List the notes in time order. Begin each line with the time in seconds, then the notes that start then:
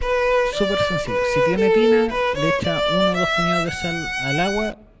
0.01 B4
0.52 D5
1.07 B4
1.56 A4
2.10 B4
2.35 C#5
2.64 D5
3.14 E5
3.66 F#5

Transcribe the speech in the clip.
Súper sencillo. Si tiene tina, le echa uno o dos puñados de sal al agua